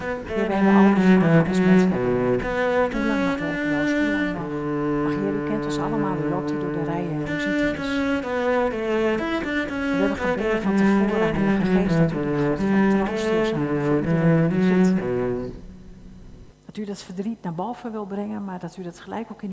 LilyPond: \new Staff \with { instrumentName = "cello" } { \time 4/4 \tempo 4 = 124 b8 a8 g4 fis8 e8 fis4 | b,4 b4 cis'4 d'4~ | d'4 d2.~ | d2. d'4 |
cis'4 b4 a4 e'8 d'8 | cis'4 b8 a8 g4 a8 g8 | fis8 e8 d4 g4 a4 | d4 e4 fis4 b,4 | }